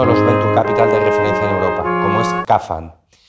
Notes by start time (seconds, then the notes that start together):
0.00 G#2 C4 D#4 G#4
0.62 G#3 D#4 G#4 C5
1.24 F#3
1.82 F3 F4 C#5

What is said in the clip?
de los Venture Capital de referencia en Europa, como es CAFAN,